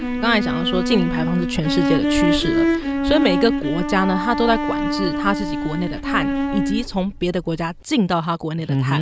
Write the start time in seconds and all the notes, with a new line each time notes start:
0.00 B3
1.63 C#4
2.01 D4
2.41 E4
2.81 C#4
3.63 D4
6.03 C#4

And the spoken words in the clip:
刚才讲到说，净零排放是全世界的趋势了，所以每一个国家呢，它都在管制它自己国内的碳，以及从别的国家进到它国内的碳。